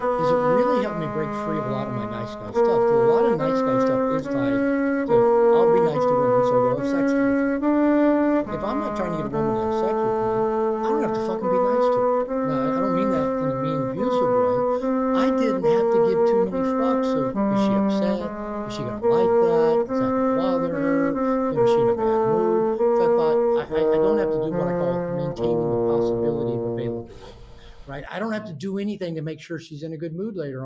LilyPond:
\new Staff \with { instrumentName = "bassoon" } { \time 4/4 \tempo 4 = 71 b4 gis2 ais4 | c'4 cis'4 ais4 b4 | cis'4 d'4 gis4 a4~ | a4. b4 c'4.~ |
c'8 b4 c'4 ais4 c'8~ | c'8 g4 gis4 ais4 c'8~ | c'8 cis'8 c'8 ais8 a4 ais4 | dis4 f4 ais,2 | }